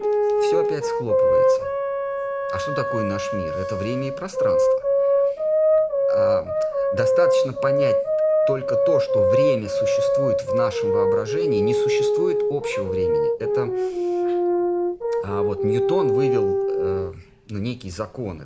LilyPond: \new Staff \with { instrumentName = "horn" } { \time 4/4 \tempo 4 = 112 gis'4. ais'8 c''4 cis''4~ | cis''1 | c''4 cis''4 dis''4 cis''4 | dis''8 cis''8 c''4 cis''4 dis''4 |
cis''4 c''4 cis''4. c''8 | ais'4 gis'2~ gis'8 ais'16 c''16 | ais'4 gis'8 fis'8 f'2 | ais'8 gis'8 g'2. | }